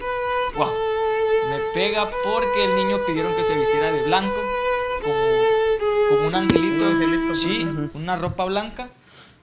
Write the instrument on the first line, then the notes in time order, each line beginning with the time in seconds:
violin
0.00 B4
0.53 A4
2.11 B4
3.15 A4
4.21 B4
5.01 A4
5.79 G#4
6.33 E4